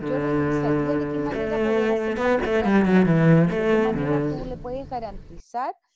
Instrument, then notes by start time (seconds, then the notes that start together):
cello
0.00 D3
1.34 A3
2.16 B3
2.44 A3
2.64 G3
2.85 F#3
3.05 E3
3.50 A3
3.94 D3